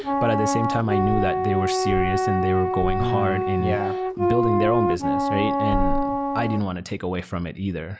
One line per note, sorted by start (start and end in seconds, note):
0.00 0.82 C#4
0.83 4.12 F#4
4.14 4.96 F4
4.96 6.60 C#4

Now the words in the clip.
but at the same time i knew that they were serious and they were going hard in Yeah. building their own business right and i didn't want to take away from it either